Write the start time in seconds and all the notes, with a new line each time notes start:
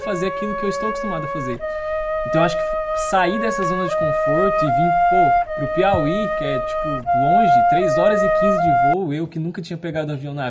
0.00 C#5
1.59 D#5
3.14 C#5
3.88 D#5
4.66 F5
5.46 D#5
7.04 F5
7.80 D#5
8.57 F5